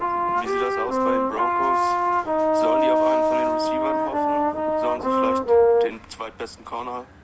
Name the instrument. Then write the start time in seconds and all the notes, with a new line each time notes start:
trombone
0.00 F4
0.45 G4
0.88 C4
1.37 F4
2.25 D#4
4.12 D4
4.55 D#4
5.02 C4
5.45 A#3